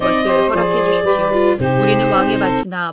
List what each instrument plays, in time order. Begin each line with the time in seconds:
0.00 tuba C4, viola D#4, saxophone D5, clarinet D#5
0.24 viola G4, saxophone C5
0.53 tuba F3, viola G#4, clarinet D5
1.03 tuba G3, viola G4, saxophone B4
1.32 viola F4
1.59 tuba C3, viola D#4, saxophone G4, clarinet C5
2.15 tuba C4
2.39 saxophone A4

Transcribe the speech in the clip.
것을 허락해 주십시오. 우리는 왕의 밭이나